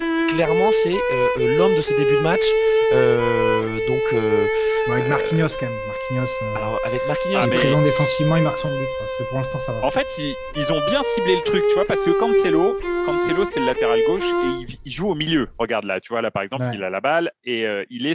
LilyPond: \new Staff \with { instrumentName = "violin" } { \time 4/4 \tempo 4 = 131 e'4 a'4 b'4 a'4 | gis'4 a'2 b'4 | a'1 | c''1~ |
c''1~ | c''2. d''4 | ais'4 gis'4 g'2 | f'4. ais'8 a'4 f'4 | }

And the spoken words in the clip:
clairement, c'est euh, euh, l'homme de ce début de match. Euh, donc avec Marquinhos quand même. Marquinhos. alors avec Marquinhos, il est présent défensivement, il marque son but. Quoi. C'est pour l'instant ça va. En fait, ils, ils, ont bien ciblé le truc, tu vois, parce que Cancelo, Cancelo, c'est le latéral gauche et il, joue au milieu. Regarde là, tu vois là par exemple, il a la balle et euh, il est